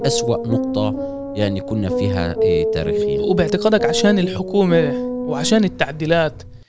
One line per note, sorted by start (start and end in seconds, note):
0.00 0.47 A#3
0.49 0.93 C4
0.93 1.87 C#4
1.87 2.34 B3
2.35 2.80 A3
2.80 3.74 G#3
3.78 4.20 A#3
4.20 4.67 F#3
4.68 5.62 B3